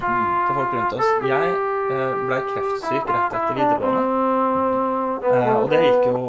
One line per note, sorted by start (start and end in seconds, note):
0.01 0.95 F4
0.98 1.21 A4
1.21 2.82 G4
2.82 3.05 E4
3.07 3.31 F4
3.33 3.56 E4
3.56 3.80 D4
3.80 5.21 C4
5.21 5.43 B3
5.43 5.67 A3
5.67 6.15 B3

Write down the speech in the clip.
til folk rundt oss. Jeg eh, ble kreftsyk rett etter videregående. Eh, og det gikk jo